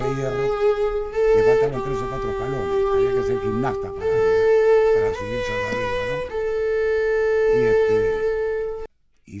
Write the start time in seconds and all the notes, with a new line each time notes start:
0.00 G#4
1.13 A4
1.73 G4
4.00 A4
5.14 B4
6.29 A4